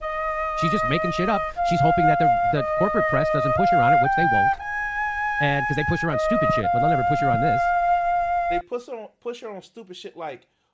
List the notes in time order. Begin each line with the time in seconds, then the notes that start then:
0.00 D#5
1.55 F5
2.55 D#5
3.57 F5
4.04 G5
4.59 G#5
6.10 D#5
6.62 F5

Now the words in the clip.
She's just making shit up. She's hoping that the the corporate press doesn't push her on it, which they won't, and because they push her on stupid shit, but they'll never push her on this. They push her on push her on stupid shit like,